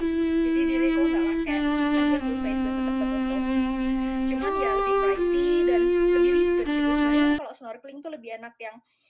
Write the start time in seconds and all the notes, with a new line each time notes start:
0.00 E4
1.46 D4
2.20 C4
4.42 G4
5.16 F4
6.65 D4